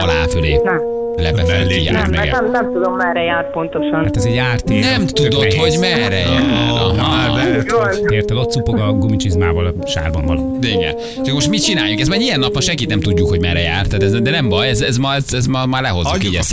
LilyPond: \new Staff \with { instrumentName = "tuba" } { \time 4/4 \tempo 4 = 129 b4 ais2 b4 | fis4 b2 cis'4 | d'4 b4 c'4 a4 | ais4. c'8 d'8 ais8 dis'8 d'8 |
c'8 ais8 gis4 ais4 c'4 | gis4 cis'4 c'4 ais4 | c'8 d'8 dis'4 ais8 gis8 fis8 dis8 | gis4 cis4 g4 gis4 | }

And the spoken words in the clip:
alá, fölé. Nem, Lebefelé kijár nem, meg. mert nem, nem tudom merre jár pontosan. Hát ez egy ártér. Nem tudod, nehéz. hogy merre jár. Oh, Van. hogy... Érted, ott cupog a gumicsizmával a sárban való. De igen. Csak most mit csináljunk? Ez már egy ilyen nap, ma senkit nem tudjuk, hogy merre jár. Tehát ez, de nem baj, ez, ez, ma, ez, ez ma, már lehozzuk így ezt